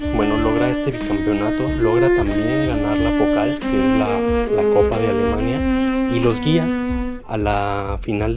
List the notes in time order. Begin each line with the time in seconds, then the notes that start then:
0.00 D4
0.92 D#4
1.80 F4
2.28 D#4
2.70 D4
3.60 C4
4.05 A#3
4.47 G#3
4.94 A#3
5.37 C4
6.29 B3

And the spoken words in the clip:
bueno, logra este bicampeonato, logra también ganar la Pokal, que es la, Copa de Alemania, y los guía a la final